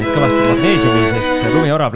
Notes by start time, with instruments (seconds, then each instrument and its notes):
0.00 cello G#3, viola E4, violin B4 E5
0.56 cello A3, violin C#5 F#5
1.11 cello B3, viola D#4, violin B4
1.42 violin F#4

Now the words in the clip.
nüüd kõvasti magneesiumi, sest lumiorav